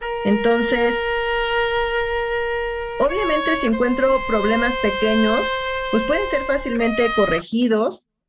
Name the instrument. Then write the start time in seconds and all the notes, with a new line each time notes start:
oboe
0.01 A#4
3.08 C#5
3.71 C5
6.79 D#5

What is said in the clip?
Entonces, obviamente si encuentro problemas pequeños, pues pueden ser fácilmente corregidos,